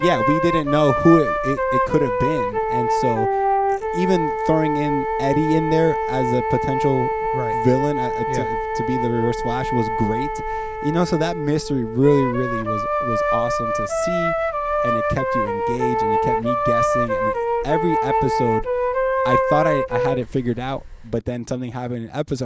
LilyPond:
\new Staff \with { instrumentName = "flute" } { \time 4/4 \tempo 4 = 95 c''4 d''4. c''8 b'4 | a'4 g'4 a'2~ | a'1~ | a'1~ |
a'2. b'8 cis''8 | d''2 e''4 d''4 | c''8 ais'8 a'4 d''4 c''8 ais'8 | a'4. b'8 c''4. b'8 | }